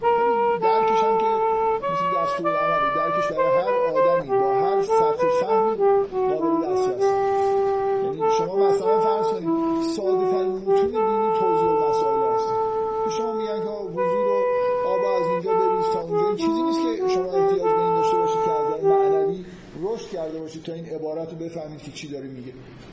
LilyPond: \new Staff \with { instrumentName = "saxophone" } { \time 4/4 \tempo 4 = 99 ais'4 a'2 cis''4 | d''4. c''8 b'8 c''8 g'4 | a'8 b'8 a'8 g'8 fis'8 e'8 fis'8 g'8~ | g'4. a'8 g'8 a'4 e'8~ |
e'8 fis'4 g'8 a'2~ | a'2. b'4~ | b'4. a'4 gis'8 e'4 | fis'8 g'8 a'2 g'4 | }